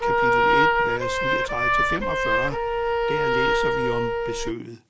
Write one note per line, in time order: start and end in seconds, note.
0.00 0.99 A#4
0.99 1.48 C5
1.48 1.98 D5
2.00 2.50 C5
2.51 4.52 A#4